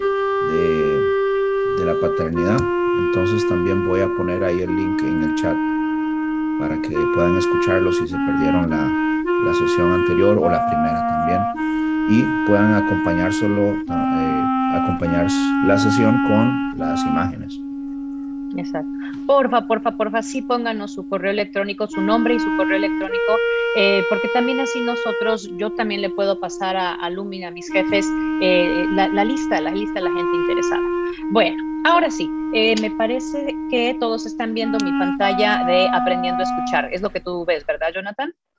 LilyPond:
\new Staff \with { instrumentName = "clarinet" } { \time 4/4 \tempo 4 = 52 g'2 f'2 | dis'2 f'4 cis'8 dis'8 | f'4 ais4 dis'2 | c'4 cis'4. c'8 cis'4~ |
cis'2. dis'4 | ais'2 f'2 | dis'2 f'4 dis'4~ | dis'2 cis'8 b4. | }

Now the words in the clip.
de, de la paternidad, entonces también voy a poner ahí el link en el chat para que puedan escucharlo si se perdieron la, la sesión anterior o la primera también y puedan acompañar solo, eh, acompañar la sesión con las imágenes. Exacto. Porfa, porfa, porfa, sí pónganos su correo electrónico, su nombre y su correo electrónico, eh, porque también así nosotros, yo también le puedo pasar a, a Lumina, a mis jefes, eh, la, lista, la lista de la gente interesada. Bueno, ahora sí, me parece que todos están viendo mi pantalla de aprendiendo a escuchar. Es lo que tú ves, ¿verdad, Jonathan?